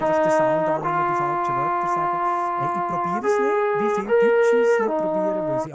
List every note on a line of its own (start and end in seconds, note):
0.00 0.81 D#4
0.83 3.22 F4
3.22 4.04 G#4
4.08 4.87 A#4
4.87 5.67 D#4